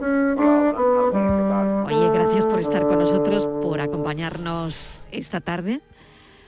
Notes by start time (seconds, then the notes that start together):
0.00 C#4
0.37 D4
0.76 B3
1.11 G3
1.88 A3
2.61 D3